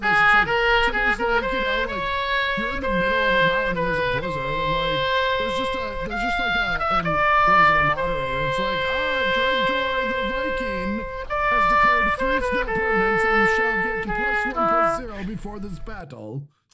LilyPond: \new Staff \with { instrumentName = "oboe" } { \time 4/4 \tempo 4 = 128 gis'4 ais'4 gis'8 ais'8 c''4 | cis''2 c''2 | b'4 c''2.~ | c''4 f''4. e''8 d''4~ |
d''4 c''2.~ | c''1 | d''2 c''8 b'8 a'4~ | a'2 gis'4 e'4 | }